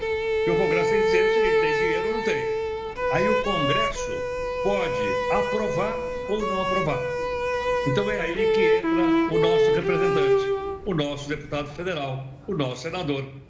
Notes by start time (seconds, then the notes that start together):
0.00 A4
2.95 B4
3.44 C#5
3.94 B4
6.39 C#5
6.87 B4
8.36 A4
8.83 E4
9.32 A4
9.83 G4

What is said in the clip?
E o Congresso tem que dizer seguinte: tem dinheiro ou não tem. Aí o Congresso pode aprovar ou não aprovar. Então é aí que entra o nosso representante, o nosso deputado federal, o nosso senador.